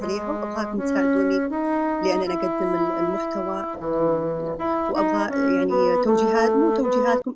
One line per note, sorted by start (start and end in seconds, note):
0.00 0.76 G#3
0.76 1.49 C#4
1.49 2.25 D#4
2.25 3.77 E4
3.80 4.56 E3
4.58 4.93 E4
4.93 5.29 D#4
5.29 5.67 C#4
5.69 6.05 B3
6.05 6.81 A3
6.81 7.19 B3